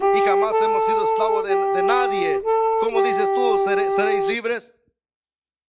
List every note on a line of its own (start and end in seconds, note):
0.00 0.47 G4
0.49 1.44 A4
1.44 2.41 G4
2.42 2.90 A4
2.90 4.34 G4